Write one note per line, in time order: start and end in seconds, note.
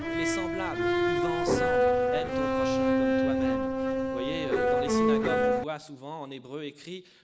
0.00 0.73 E4
0.73 1.48 F4
1.54 2.27 B3
2.27 4.52 C4
4.54 4.87 B3
4.87 5.24 A3
5.26 5.64 B3